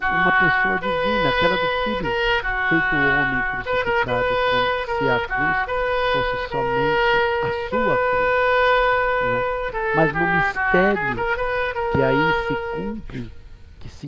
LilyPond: \new Staff \with { instrumentName = "oboe" } { \time 4/4 \tempo 4 = 148 fis'2 b'2~ | b'4 ais'4 fis'2~ | fis'4 b'8 ais'8 b'2 | ais'4 fis'4 b'2 |
ais'2. b'4~ | b'1 | a'4 g'4 fis'4 gis'8 ais'8 | b'4 ais'2. | }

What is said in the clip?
uma pessoa divina, aquela do Filho, feito homem crucificado, como se a cruz fosse somente a sua cruz, não é? Mas no mistério que aí se cumpre, que se